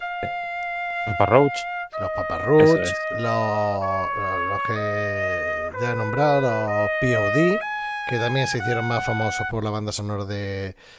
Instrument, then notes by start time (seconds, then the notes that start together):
trumpet
0.00 F5
1.92 D#5
3.81 C#5
4.74 D#5
5.73 B4
6.67 D#5
7.60 G#5
8.58 F#5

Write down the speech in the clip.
Papa Roach. los Paparruch, Eso es. los, los, los que ya he nombrado, los POD, que también se hicieron más famosos por la banda sonora de,